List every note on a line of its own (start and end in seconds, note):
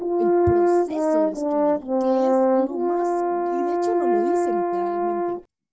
0.00 0.87 F4
0.87 1.33 D#4
1.35 1.80 D4
1.81 2.69 C4
2.69 5.41 F4